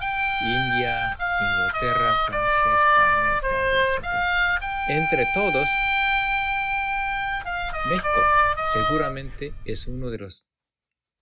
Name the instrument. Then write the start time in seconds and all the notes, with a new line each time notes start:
oboe
0.00 G5
1.19 F5
1.73 D#5
2.31 D5
3.42 C5
4.02 F5
4.61 G5
7.45 F5
7.72 D#5
8.03 D5
8.56 D#5